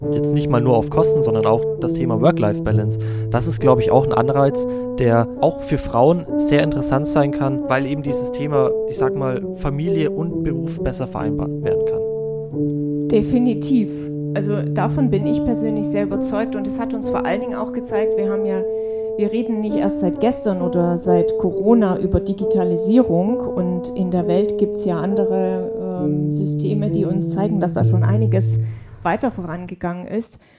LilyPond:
\new Staff \with { instrumentName = "tuba" } { \time 4/4 \tempo 4 = 67 d4 a4 e4 a,4 | a4 b4 cis'4 d'4~ | d'8 cis'8 b8 a8 g8 fis8 g8 e8 | fis8 d8 a4 d2~ |
d4 d'4 c'4 b4 | a2 d'8 cis'8 b8 a8 | g4 a4 b4 gis4 | a4 d4 e4 a,4 | }